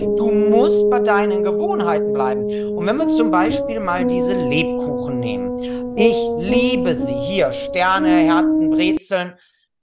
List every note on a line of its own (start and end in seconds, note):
0.00 2.97 G#3
2.97 3.47 D#4
3.48 3.97 C#4
3.97 5.96 B3
5.96 6.46 A#3
6.47 6.97 B3
6.98 7.97 C#4
7.97 8.97 D#4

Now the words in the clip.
Du musst bei deinen Gewohnheiten bleiben. Und wenn wir zum Beispiel mal diese Lebkuchen nehmen. Ich liebe sie. Hier, Sterne, Herzen, Brezeln.